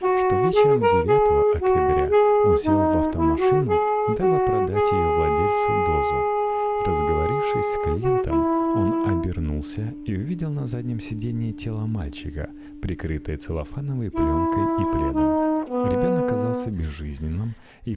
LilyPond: \new Staff \with { instrumentName = "saxophone" } { \time 4/4 \tempo 4 = 115 fis'4 gis'8 ais'8 gis'4 fis'4 | gis'4 dis'4 e'8 fis'8 gis'4 | fis'4 gis'2.~ | gis'2.~ gis'16 fis'8 e'16~ |
e'4.~ e'16 d'2~ d'16~ | d'1~ | d'2. e'4~ | e'4 dis'4 b2 | }